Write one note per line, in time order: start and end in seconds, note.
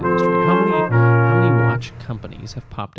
0.00 0.88 F3
0.00 0.45 C4
0.00 0.89 A4
0.00 0.91 C5
0.45 0.67 C#4
0.71 0.89 D#4
0.88 1.78 A#2
0.88 1.79 C#4
0.88 1.79 F4
0.88 1.81 A#4